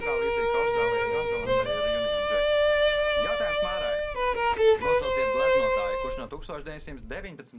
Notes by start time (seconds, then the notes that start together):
0.00 A#4
1.45 C5
1.65 D5
4.14 B4
4.35 A#4
4.57 A4
4.81 B4
5.02 C5